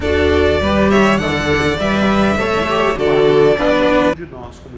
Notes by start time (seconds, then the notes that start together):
0.00 D4 F#4 A4 D5
0.60 G3 G4 B4
0.90 C#5 E5
1.17 D3 A4 D5 F#5
1.79 G3 B4 E5
2.35 A3 A4 C#5
2.69 G4
2.96 D3 F#4 A4 D5
3.57 B3 D4 B4